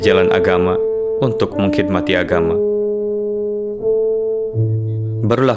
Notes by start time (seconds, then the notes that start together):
0.00 A3
1.52 D4
2.26 G#3
3.80 A3
4.54 A2